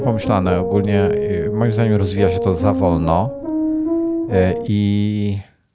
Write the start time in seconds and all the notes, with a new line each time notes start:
0.00 C#4
0.22 C4
0.46 A#3
0.86 G#3
2.16 A#3
2.58 C4
3.01 C#4
3.42 D#4
3.85 E4
4.30 A#3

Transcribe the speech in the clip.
pomyślane. Ogólnie moim zdaniem rozwija się to za wolno y, i